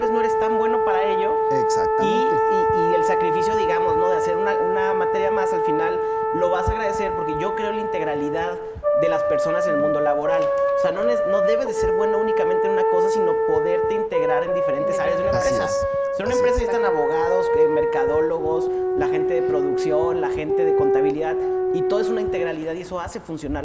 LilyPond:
\new Staff \with { instrumentName = "horn" } { \time 4/4 \tempo 4 = 85 a'1~ | a'1~ | a'1~ | a'8 d''2 cis''4 d''8~ |
d''8 a'2.~ a'8 | b'8 cis''2~ cis''8 b'8 ais'8~ | ais'2 fis'2~ | fis'4 g'4 fis'2 | }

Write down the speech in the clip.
vez no eres tan bueno para ello. Exactamente. Y, y, el sacrificio, digamos, ¿no? De hacer una, una, materia más, al final lo vas a agradecer porque yo creo la integralidad de las personas en el mundo laboral. O sea, no, no debes de ser bueno únicamente en una cosa, sino poderte integrar en diferentes áreas de una empresa. Si en una empresa están abogados, eh, mercadólogos, la gente de producción, la gente de contabilidad, y todo es una integralidad y eso hace funcionar